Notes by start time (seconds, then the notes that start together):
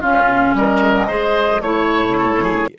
0.00 C#4 F4 F5
0.54 G3 A#4 D#5
1.07 G#3 G#4 C5
1.60 A3 E4 C#5
2.17 A4
2.43 G#4